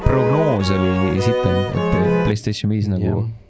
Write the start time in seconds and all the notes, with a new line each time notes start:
0.00 G#3 D#4 G#4 B4
0.57 A#3 C#4 F#4 C#5
1.15 B3 D#5
1.73 F3 G#3 G#4 C#5
2.03 B4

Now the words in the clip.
prognoos oli sitem, Playstation viis nagu yeah.